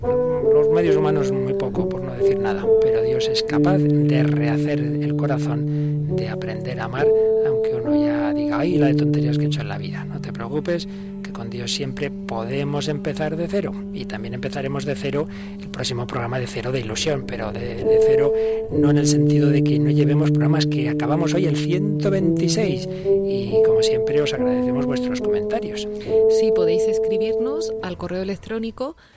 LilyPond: \new Staff \with { instrumentName = "tuba" } { \time 4/4 \tempo 4 = 69 b8 a8 g4 fis8 g8 a4 | d2. fis4 | a4 d'4 d4 g4~ | g1~ |
g1~ | g8 a4 d2~ d8~ | d4. e8 fis8 g8 a4 | b4 gis4 a2 | }